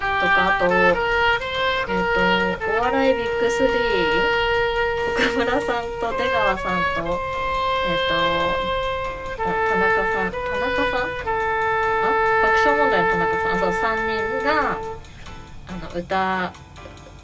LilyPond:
\new Staff \with { instrumentName = "oboe" } { \time 4/4 \tempo 4 = 128 g'4. a'8 ais'4 c''4 | ais'4. a'8 ais'2~ | ais'1~ | ais'4 c''4 cis''4 c''4~ |
c''1 | a'2 b'2 | a'1~ | a'1 | }